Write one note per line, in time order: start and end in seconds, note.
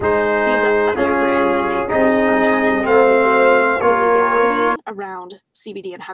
0.00 0.94 G#3
0.00 0.95 D#4
0.00 0.94 G#4
0.00 0.95 C5
0.94 1.88 C#4
0.94 1.91 C#4
0.94 1.87 F4
0.94 1.90 G#4
1.87 2.84 C4
1.87 2.83 D#4
1.87 2.82 G#4
1.87 2.86 D#5
2.84 3.79 A3
2.84 3.79 C4
2.84 3.82 C5
2.84 3.80 F5
3.80 4.76 A#3
3.80 4.76 F4
3.80 4.76 A#4
3.80 4.76 C#5